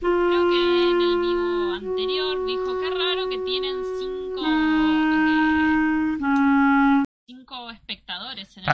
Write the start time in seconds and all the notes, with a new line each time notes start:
0.02 F4
1.78 F#4
4.41 D#4
6.19 C#4